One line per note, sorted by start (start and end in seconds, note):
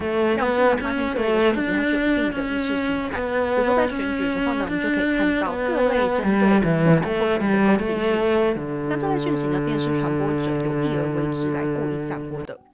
0.00 0.39 A3
0.39 0.78 B3
0.80 1.16 C#4
1.16 1.54 A3
1.54 2.32 D4
2.32 3.10 C#4
3.14 3.90 B3
3.90 4.68 C#4
4.68 5.45 D4
5.45 6.23 B3
6.23 6.62 G3
6.64 7.03 E3
7.03 7.40 A3
7.40 7.79 G3
7.79 8.55 A3
8.55 12.45 D3